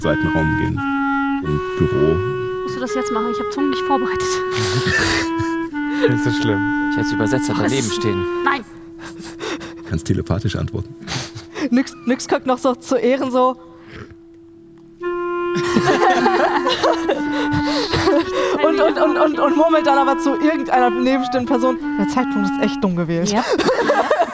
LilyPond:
\new Staff \with { instrumentName = "clarinet" } { \time 4/4 \tempo 4 = 84 dis'4 cis'4 fis'2 | gis'4 fis'2 e'4 | d'2. f'4 | e'1~ |
e'1~ | e'4 f'2~ f'8 e'8 | d'4 e'8 fis'8 g'8 f'8 e'4~ | e'4 f'8 b8 e'8 d'8 cis'4 | }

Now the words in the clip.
Seitenraum gehen. So ein Büro. Musst du das jetzt machen? Ich habe Zungen nicht vorbereitet. Nicht so schlimm. Ich als Übersetzer daneben stehen. Nein. Kannst telepathisch antworten. Nix, nix guckt noch so zu Ehren so. Und, und, und, und, und murmelt dann aber zu irgendeiner nebenstehenden Person. Der Zeitpunkt ist echt dumm gewählt. Ja.